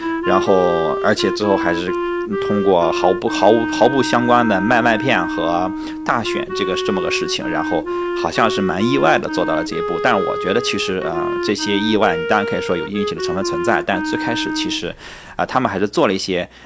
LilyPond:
\new Staff \with { instrumentName = "clarinet" } { \time 4/4 \tempo 4 = 130 e'8 f'8 g'4. f'8 e'4 | f'4 g'4 f'4 dis'4~ | dis'1~ | dis'4. f'8 fis'2 |
dis'4 f'4 fis'4 f'4 | dis'4 gis'2~ gis'8. fis'16 | f'4 dis'4 ais'2 | gis'8 fis'8 f'4 dis'2 | }